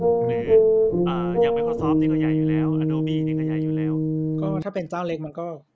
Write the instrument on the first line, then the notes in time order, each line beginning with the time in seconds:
tuba
0.00 A#3
0.47 A3
0.92 F3
1.34 A#3
1.78 D#3